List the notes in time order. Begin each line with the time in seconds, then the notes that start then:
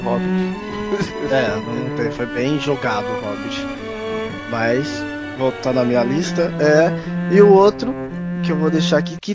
0.00 F#3
0.53 G#3
1.09 A3
1.63 D3
2.17 D4
2.44 C#4
2.71 B3
3.24 C#4
3.78 A3
4.30 D4
5.39 A#3
5.69 A3
5.93 G3
6.23 F3
6.49 E3
7.05 F3
7.57 C3
8.10 F3